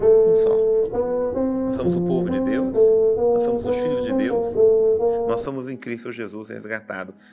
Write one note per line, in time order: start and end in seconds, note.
0.00 0.88 A3
0.93 1.34 B3
1.34 1.80 C4
1.84 2.27 F3
2.27 2.73 C4
2.74 3.16 A3
3.16 3.62 A#3
3.64 4.08 B3
4.08 4.30 C4
4.30 4.52 A#3
4.55 4.99 A3
4.99 5.44 A#3